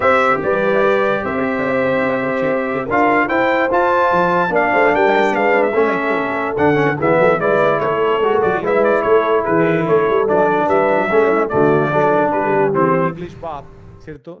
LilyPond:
<<
  \new Staff \with { instrumentName = "trumpet" } { \time 4/4 \tempo 4 = 146 e''4 d''2 e''4~ | e''2. f''4 | g''4 a''2 f''4 | g''4 f''8. e''2~ e''16 |
fis''4 e''4 d''4 cis''4~ | cis''8 d''8 e''8 d''8 cis''4 b'4 | cis''4 d''4 e''2 | d''2 b'4 c''4 | }
  \new Staff \with { instrumentName = "horn" } { \time 4/4 c''4 b'2 c''4~ | c''2. ais'4 | c''2. d''8 c''8 | ais'4 b'4 a'2~ |
a'4 gis'8 a'8 b'4 a'4~ | a'4 b'4 a'4 gis'4 | a'2 b'4 a'8 e'8 | fis'4 a'4 g'2 | }
  \new Staff \with { instrumentName = "trombone" } { \time 4/4 g'1~ | g'2. f'4 | e'4 f'2 d'4~ | d'2 cis'2 |
d'8 cis'8 b4 e'2 | fis'4 e'2.~ | e'4 d'2 cis'4 | a4 d'2 c'4 | }
  \new Staff \with { instrumentName = "tuba" } { \time 4/4 c'4 g2 c'4~ | c'2. d'4 | e'4 f'4 f4 ais8 a8 | g4 gis4 a2 |
d4 e8 fis8 gis4 a4 | gis8 fis8 gis4 a4 e4 | a8 g8 fis4 g4 a4 | d4 fis4 g4 e4 | }
>>